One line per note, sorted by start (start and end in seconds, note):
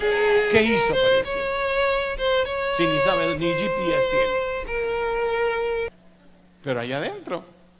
0.00 0.62 G#4
0.64 0.92 A#4
0.92 1.23 C5
1.24 2.17 C#5
2.17 2.45 C5
2.45 3.38 C#5
3.40 4.64 C5
4.66 5.88 A#4